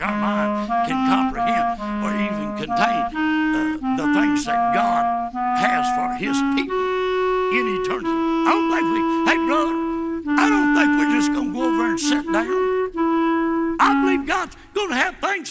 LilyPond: \new Staff \with { instrumentName = "clarinet" } { \time 4/4 \tempo 4 = 135 gis4. ais8 c'4 ais4 | gis2 ais4 dis'4~ | dis'8 c'8 d'4 ais2 | b2 cis'4 fis'4~ |
fis'2 e'2~ | e'2. d'4~ | d'2 e'4 d'8 e'8 | fis'4 e'2 cis'4 | }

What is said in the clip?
our mind can comprehend or even contain uh, the things that God has for His people in eternity. I don't think we, hey, brother, I don't think we're just going to go over and sit down. I believe God's going to have things